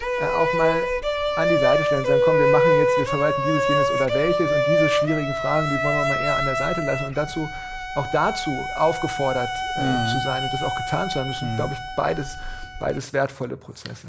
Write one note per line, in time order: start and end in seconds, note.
0.00 1.02 B4
1.02 2.03 D5
2.03 3.05 B4
3.05 4.07 C#5
4.08 5.07 D5
5.07 7.10 E5
7.14 12.99 F#5